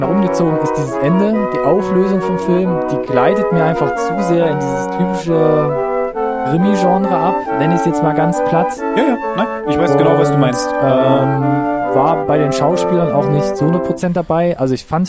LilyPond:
<<
  \new Staff \with { instrumentName = "flute" } { \time 4/4 \tempo 4 = 137 ais'4 b'4 cis''4 dis''4 | cis''2 b'4 dis''4 | f''2 fis''2 | d''4 e''4 fis''4 g''4 |
a''4 g''4 fis''4 g''4 | a''2 fis''2 | g''4 a''8 g''8 f''2 | e''4 d''2 c''4 | }
  \new Staff \with { instrumentName = "saxophone" } { \time 4/4 fis'2 gis'8 ais'8 b'4~ | b'4 ais'4 fis'4 b'4~ | b'8 ais'16 gis'16 cis''8 b'8 ais'2 | fis'4 g'4 a'4 g'4~ |
g'4 a'2 b'4 | a'4 cis''4 d''2~ | d''4 a'2 g'4~ | g'4 a'4 g'2 | }
  \new Staff \with { instrumentName = "horn" } { \time 4/4 cis'4 dis'4 e'4 fis'4~ | fis'4. e'8 dis'4 gis'4~ | gis'8 f'8 cis'2. | b2 c'4 d'4 |
c'8 d'8 e'4 d'2 | e'4 a'2. | d'4 e'4 d'2 | c'4. b16 a16 b4 e'4 | }
  \new Staff \with { instrumentName = "bassoon" } { \time 4/4 fis8 e8 dis4 cis4 b,4 | fis4 fis,4 b,4 b4 | cis'8 b8 ais8 gis8 fis2 | b2 a4 b4 |
c'4 cis'4 d'4 b4 | cis'4 a4 d'4~ d'16 cis'8. | b4 cis'4 d'4 b4 | c'4 f4 g4 c4 | }
>>